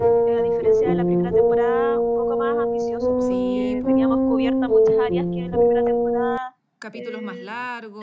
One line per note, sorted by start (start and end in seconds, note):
0.00 0.63 A#3
0.63 0.84 A3
0.85 1.28 F3
1.31 3.00 A#3
3.00 3.84 B3
3.84 4.68 C4
4.68 5.09 A3
5.09 5.51 F3
5.53 6.38 A#3